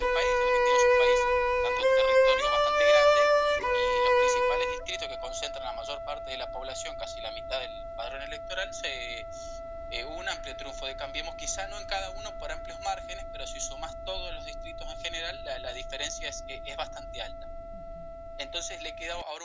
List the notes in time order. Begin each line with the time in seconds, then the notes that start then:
0.00 B4
1.81 C5
2.40 D5
3.62 B4
4.79 E5